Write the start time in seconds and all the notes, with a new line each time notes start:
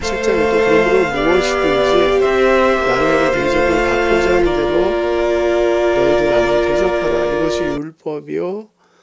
0.01 A3 A4 C5 F5
1.09 B3 G4 D5
2.19 C5 E5
2.25 C4
2.77 A#3
3.31 A3 F4 F5
4.44 A#3 A#4 D5